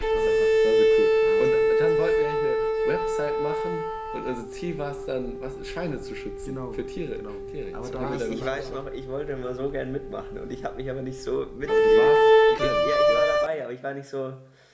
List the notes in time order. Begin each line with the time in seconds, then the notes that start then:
0.01 A4
4.40 G4
11.68 A4
12.59 D5